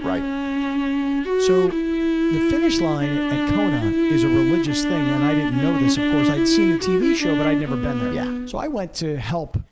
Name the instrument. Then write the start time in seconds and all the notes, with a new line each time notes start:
viola
0.00 C#4
1.25 F#4
1.71 E4
2.99 D4
3.81 E4
4.68 D4
5.52 C#4
5.95 D4
6.36 E4
6.81 F#4
7.02 E4
7.19 D4
7.66 B3